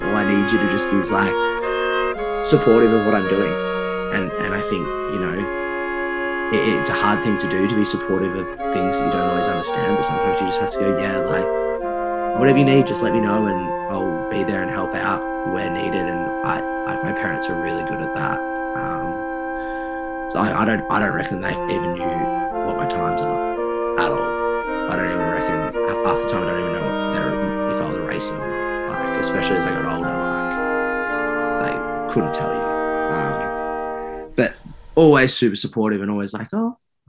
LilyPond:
<<
  \new Staff \with { instrumentName = "flute" } { \time 4/4 \tempo 4 = 56 cis''4. dis''8 f''4 dis''4~ | dis''4 cis''2. | f''4 g''4 e''4 f''4 | a''4 g''2.~ |
g''1 | a''8 g''8 f''4 d''4 dis''4 | d''4 dis''8 d''8 c''4. ais'8 | gis'2 g'2 | }
  \new Staff \with { instrumentName = "oboe" } { \time 4/4 gis'4 ais'8 c''8 cis''2 | c''4 gis'2. | cis''2 c''2~ | c''1~ |
c''1~ | c''2~ c''8 ais'4 a'8 | ais'2~ ais'8 gis'8 g'4 | f'2 dis'2 | }
  \new Staff \with { instrumentName = "clarinet" } { \time 4/4 f'4. fis'8 gis'4 ais'4 | gis'8 fis'8 f'2. | gis'4 ais'4 g'4 f'4~ | f'4 e'2.~ |
e'1 | f'8 e'8 f'2 dis'4 | f'4 dis'4. f'8 c'4~ | c'4 ais2. | }
  \new Staff \with { instrumentName = "bassoon" } { \time 4/4 cis'8 c'8 ais4 gis4 fis4 | gis4 cis2. | cis'8 c'8 ais4 c'8 ais8 gis8 g8 | f4 c'2.~ |
c'1 | f4 a4 ais4 c'4 | ais8 gis8 g4 gis4 e4 | f8 dis8 d4 dis2 | }
>>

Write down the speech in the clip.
All I need you to just be is like supportive of what I'm doing. And and I think, you know, it, it's a hard thing to do to be supportive of things that you don't always understand, but sometimes you just have to go, yeah, like whatever you need, just let me know and I'll be there and help out where needed. And I Like my parents were really good at that. Um, so I, I don't I don't reckon they even knew what my times are at all. I don't even reckon half the time I don't even know what they were if I was racing or not. Like especially as I got older, like they couldn't tell you. Um, but always super supportive and always like, oh,